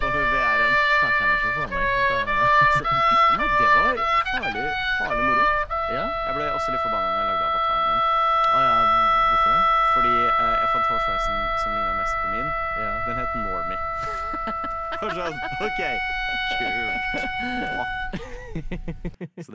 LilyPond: \new Staff \with { instrumentName = "oboe" } { \time 4/4 \tempo 4 = 106 d''2. cis''4 | d''4 e''4 d''4 e''8 fis''16 g''16 | fis''4 d''4 e''2~ | e''1~ |
e''1~ | e''1~ | e''2. fis''4~ | fis''1 | }